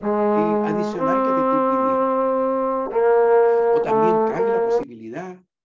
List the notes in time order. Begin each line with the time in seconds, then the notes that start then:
0.02 G#3
0.97 C4
2.90 A#3
3.85 A3
4.34 A#3